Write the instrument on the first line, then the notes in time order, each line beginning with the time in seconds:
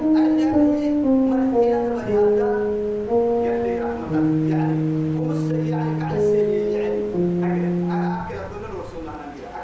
tuba
0.00 D#4
0.52 D4
1.03 C4
1.52 A#3
2.06 G#3
3.07 A#3
4.06 D#3
6.11 G#3
7.13 F3